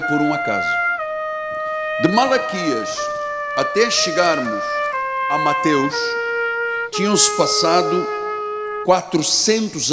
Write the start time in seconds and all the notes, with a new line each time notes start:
0.00 F5
0.98 D#5
2.96 D5
3.94 D#5
4.44 D5
4.92 C5
5.91 A#4
6.93 G#4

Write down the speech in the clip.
por um acaso. De Malaquias até chegarmos a Mateus, tinham-se passado 400